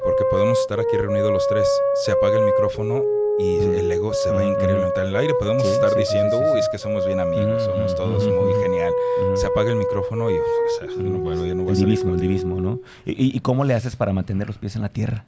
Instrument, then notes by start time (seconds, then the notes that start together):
horn
0.00 C5
0.73 A#4
1.05 C#5
2.04 C5
2.74 G#4
4.07 C#5
5.11 B4
5.42 C#5
6.07 D#5
6.79 C#5
8.11 B4
10.13 A#4
10.82 F#4